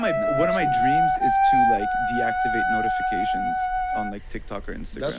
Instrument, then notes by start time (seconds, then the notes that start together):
flute
0.00 E5
0.58 F#5
1.19 G5
1.78 F#5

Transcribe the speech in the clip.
my one of my dreams is to like deactivate notifications on like TikTok or Instagram. that's